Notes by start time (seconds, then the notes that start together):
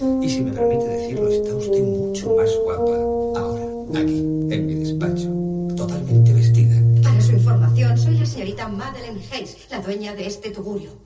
0.00 C4
0.56 A#3
1.14 G#3
1.66 G3
2.25 A3
2.76 A#3
3.89 D#3
4.99 F3
6.09 A#2